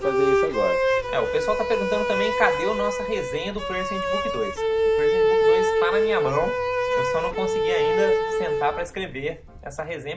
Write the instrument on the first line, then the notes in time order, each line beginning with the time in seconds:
violin
0.00 G4
0.53 C5
1.02 B4
3.58 C#5
4.56 A4
6.31 B4
7.34 A4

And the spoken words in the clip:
fazer isso agora. É, o pessoal tá perguntando também cadê a nossa resenha do Player's Handbook 2. O Player's Handbook 2 está na minha mão, eu só não consegui ainda sentar para escrever essa resenha,